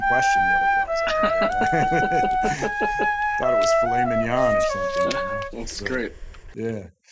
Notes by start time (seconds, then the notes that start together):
0.00 G5
0.86 E5
1.08 D#5
1.29 E5
1.48 F#5
2.58 G#5
3.43 E5
3.85 F#5
4.05 E5
4.29 D#5
4.69 C#5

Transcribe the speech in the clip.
question what it was. I uh, thought it was filet mignon or something. You know? That's but, great. Yeah.